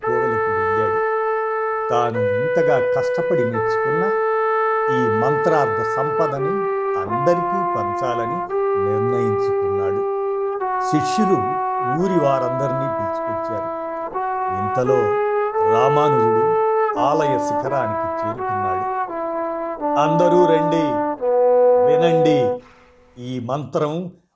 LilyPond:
\new Staff \with { instrumentName = "trombone" } { \time 4/4 \tempo 4 = 85 a'2. b'4~ | b'4 a'2.~ | a'4 g'4 f'2 | g'2. fis'4~ |
fis'4 e'2. | fis'4 gis'4 a'2 | d'4 e'4 fis'4 e'4 | d'2 b2 | }